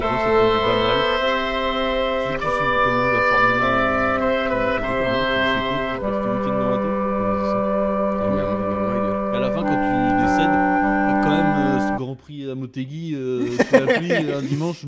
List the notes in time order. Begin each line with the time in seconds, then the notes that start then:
0.00 A3 A4 C5 E5
0.61 B3
1.19 C4 G4
2.40 B3 D5
3.60 C4 E5
4.20 C5
4.49 B4
4.79 C3 C5
5.98 G3 B4 D5
9.59 D4 G5
10.20 F#3
10.81 G3